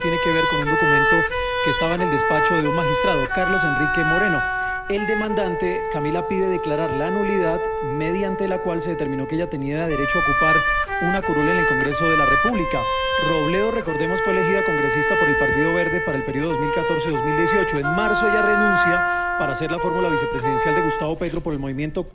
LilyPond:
\new Staff \with { instrumentName = "oboe" } { \time 4/4 \tempo 4 = 91 b'4 a'4 b'4 a'4 | b'4 fis'2~ fis'8 gis'8 | a'1~ | a'2. d''4~ |
d''8 g'8 a'4 d''4 c''4~ | c''4 a'2.~ | a'4 ais'4 a'4 f'4~ | f'2 ais'4 a'4 | }